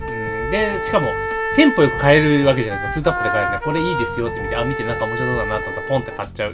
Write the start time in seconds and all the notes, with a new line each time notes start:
0.00 A4
2.68 G4
3.03 F4
3.60 A#4
4.25 A4